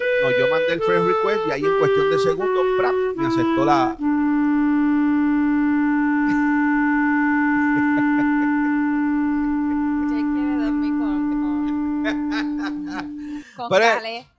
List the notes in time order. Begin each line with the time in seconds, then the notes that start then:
0.00 B4
0.78 A4
1.60 G4
2.36 F#4
3.14 E4
3.98 D4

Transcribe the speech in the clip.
No, yo mandé el friend request y ahí en cuestión de segundos, ¡prap! me aceptó la. Usted quiere dormir con, con Pero.